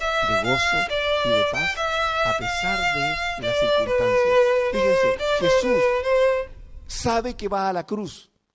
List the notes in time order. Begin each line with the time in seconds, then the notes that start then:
0.00 E5
0.44 F5
0.89 D5
1.53 G5
1.76 E5
2.40 F5
3.42 D5
3.86 B4
4.72 C5
5.19 D5
5.40 C5
5.62 B4
6.02 C5